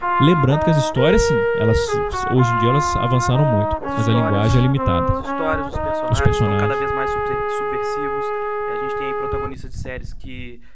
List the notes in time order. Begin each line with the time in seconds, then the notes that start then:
0.01 F4
0.51 D#4
0.95 A#4
1.87 G#4
2.12 F#4
2.38 F4
3.33 D#4
3.83 C#4
4.76 C4
5.24 C#4
5.73 D#4
6.18 G#4